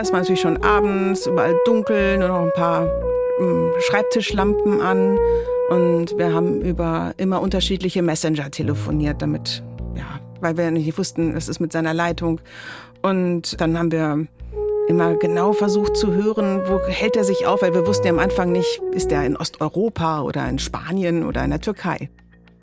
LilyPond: \new Staff \with { instrumentName = "horn" } { \time 4/4 \tempo 4 = 99 fis'4 gis'8 fis'8 b'4 cis''4~ | cis''4 b'2 gis'4 | ais'4 b'4 gis'4 b'4~ | b'1~ |
b'1~ | b'1 | gis'2. cis''4 | b'2~ b'8 ais'8 fis'4 | }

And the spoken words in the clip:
Es war natürlich schon abends, überall dunkel, nur noch ein paar ähm, Schreibtischlampen an. Und wir haben über immer unterschiedliche Messenger telefoniert, damit, ja, weil wir nicht wussten, was ist mit seiner Leitung. Und dann haben wir immer genau versucht zu hören, wo hält er sich auf, weil wir wussten ja am Anfang nicht, ist er in Osteuropa oder in Spanien oder in der Türkei.